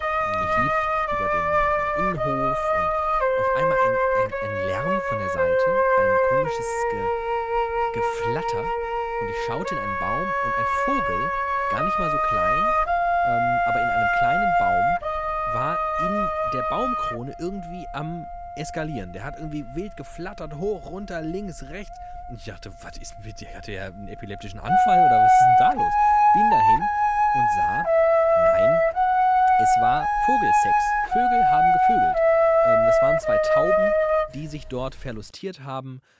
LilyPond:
\new Staff \with { instrumentName = "flute" } { \time 4/4 \tempo 4 = 56 dis''4 d''4 dis''4 c''4 | cis''4 c''4 ais'2~ | ais'4 cis''2 dis''4 | f''2 dis''2 |
f''1~ | f''2. fis''4 | gis''8. a''16 gis''4 e''4 fis''4 | gis''4 fis''4 e''4 dis''4 | }